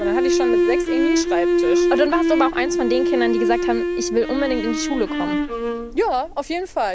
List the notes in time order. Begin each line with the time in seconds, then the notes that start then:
0.00 F4
0.86 E4
1.24 F4
2.10 E4
2.53 F4
4.21 D#4
5.08 D4
5.48 A#3